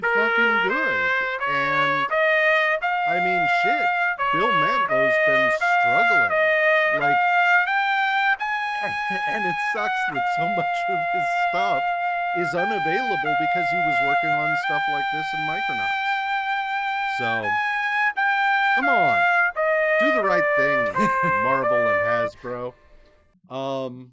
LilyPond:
\new Staff \with { instrumentName = "trumpet" } { \time 4/4 \tempo 4 = 86 ais'4 c''4 cis''4 dis''4 | f''2 cis''4 dis''4 | f''4 dis''4 f''4 g''4 | gis''2 fis''8 f''4.~ |
f''2 g''4 f''4~ | f''4 g''2.~ | g''4 gis''4 g''4 f''4 | dis''4 d''4 c''4 d''4 | }